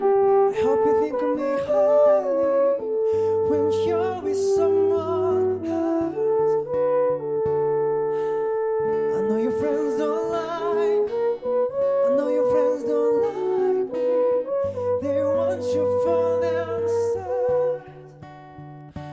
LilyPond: \new Staff \with { instrumentName = "horn" } { \time 4/4 \tempo 4 = 108 g'4 a'4 b'8 cis''8 d''4 | cis''4 a'2~ a'8 g'8~ | g'4 fis'4 e'4 a'4 | b'4 a'2.~ |
a'2. gis'4 | ais'8 b'8 cis''4 b'4 ais'4 | fis'4 b'4 cis''8 b'8 cis''4 | b'2 ais'4 b'4 | }